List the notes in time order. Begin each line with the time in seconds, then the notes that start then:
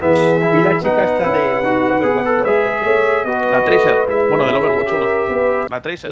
0.00 E3 B3 G#4 E5
0.42 E4
0.81 B3 D#4 B4 F#5
1.23 C#4 E4
1.62 D#4 F#4
2.03 B3 G#4
2.25 A4
2.43 G#3 G#4 E5
2.83 A3 C#5
3.24 B3 F#4 B4 D#5
3.67 A3
4.07 G#3 E4 E5
4.46 C#4 G#4
4.86 G4 A#4
5.28 B3 B4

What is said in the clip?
Y la chica esta del Overwatch 2, Pepe, La Tracer. Bueno, del Overwatch 1. La Tracer.